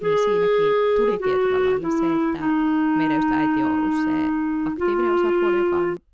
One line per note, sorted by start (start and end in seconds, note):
0.00 1.19 G#4
1.19 1.79 F#4
1.79 2.37 E4
2.37 4.77 D#4
4.77 5.97 F4